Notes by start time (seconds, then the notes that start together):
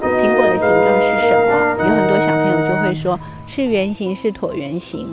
0.00 B3 D#4 F#4 D#5
0.31 A#3
0.59 G#3 B4 F5
1.14 A#3 A#4
1.48 D4
1.77 D#3 D#4 F#5